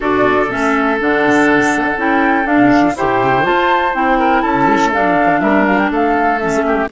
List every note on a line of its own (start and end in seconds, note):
0.00 0.50 D4
0.00 0.46 F#4
0.00 2.94 A4
0.00 0.50 D5
0.49 1.00 A3
0.49 0.98 C#4
0.49 0.99 E5
0.99 1.96 D3
0.99 1.97 D4
0.99 1.99 F#5
1.96 2.45 C#4
1.96 2.44 E4
1.96 2.46 G5
2.44 2.93 D4
2.44 2.94 D4
2.44 2.96 F5
2.95 3.44 E4
2.95 3.42 G4
2.95 4.19 C5
2.95 3.45 G5
3.42 3.91 F4
3.42 3.93 F4
3.42 3.94 A5
3.93 4.43 C4
3.93 4.90 E4
3.93 4.41 G5
4.19 4.42 A#4
4.41 4.92 C#4
4.41 5.40 A4
4.41 4.90 A5
4.90 6.38 D4
4.90 5.41 D4
4.90 5.40 F5
5.40 5.90 G3
5.40 5.91 A#4
5.40 5.65 E5
5.66 5.77 F5
5.77 5.90 G5
5.90 6.88 A3
5.90 6.65 A4
5.90 6.38 F5
6.38 6.88 C#4
6.38 6.87 E5
6.66 6.88 G4